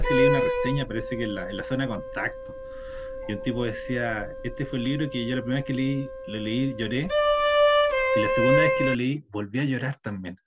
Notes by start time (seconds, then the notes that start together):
0.03 B4
0.85 C5
7.10 D5
7.91 C5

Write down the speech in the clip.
sí leí una reseña, parece que en la, en la zona de contacto. Y un tipo decía, este fue el libro que yo la primera vez que leí, lo leí, lloré, y la segunda vez que lo leí, volví a llorar también.